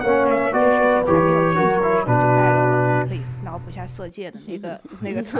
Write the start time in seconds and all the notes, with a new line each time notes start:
0.00 A#3 C#4 C#5 F#5
0.29 E5
0.52 B3 F#4 B4 D5
1.06 E3 G4 C#5
1.55 F#3 F#4 A#4
1.82 E4
2.06 B2 D4 F#4 B4